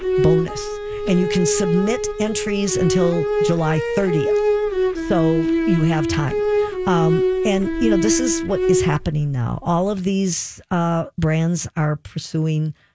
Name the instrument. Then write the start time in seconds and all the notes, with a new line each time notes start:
viola
0.00 F#4
0.47 G#4
2.67 F#4
3.11 G#4
3.59 A#4
4.05 G#4
4.71 F#4
4.93 E4
6.27 G#4
6.71 F#4
7.62 E4
8.49 F#4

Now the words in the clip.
bonus. And you can submit entries until July 30th. So you have time. Um, and, you know, this is what is happening now. All of these uh, brands are pursuing